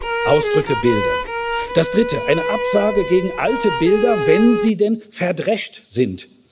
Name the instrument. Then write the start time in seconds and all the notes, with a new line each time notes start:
violin
0.02 A#4
0.42 G#4
0.65 A#4
0.83 B4
1.26 A#4
1.67 B4
3.44 A#4
3.84 G#4